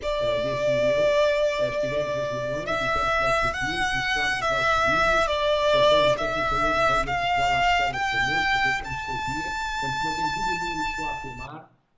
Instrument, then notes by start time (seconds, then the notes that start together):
violin
0.02 D5
2.66 E5
3.53 F#5
4.41 E5
5.27 D5
6.17 E5
7.06 F5
7.93 G5
8.84 A5